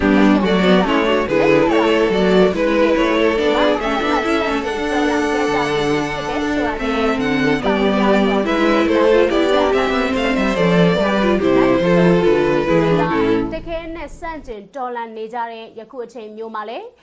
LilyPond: <<
  \new Staff \with { instrumentName = "violin" } { \time 4/4 \tempo 4 = 142 g'4 d''4 cis''4 b'4 | cis''4 d''4 b'4 cis''4 | d''4 e''2 fis''4~ | fis''1 |
e''4 fis''4 d''2 | e''4 c''4 d''4 e''4 | f''8 e''8 d''2 c''4~ | c''4 b'2 a'4 | }
  \new Staff \with { instrumentName = "violin" } { \time 4/4 d'4 fis'4 e'8 fis'8 gis'4 | a'2 b'4. a'8~ | a'8 gis'8 a'2.~ | a'1~ |
a'2 g'2 | b'4 a'4 g'2 | c''2 b'4 g'4 | a'2 gis'4 e'4 | }
  \new Staff \with { instrumentName = "viola" } { \time 4/4 b4 a8 b8 cis'8 d'8 e'4~ | e'4 fis'4 e'2 | d'4 cis'8 d'8 e'8 cis'8 d'4~ | d'1 |
c'2 b2 | e'4. f'8 e'8 d'8 c'4~ | c'4 a'4 g'8 f'8 e'4 | f'2 e'8 d'8 cis'4 | }
  \new Staff \with { instrumentName = "cello" } { \time 4/4 g4 fis4 a4 d4 | a4 fis4 gis4 a4 | b4 a8 b8 cis'8 a8 d'4~ | d'4 d2 d'4 |
a4 d4 g2 | gis4 a4 b4 c'8 b8 | a8 g8 f4 g4 c4 | f4 d4 e4 a,4 | }
>>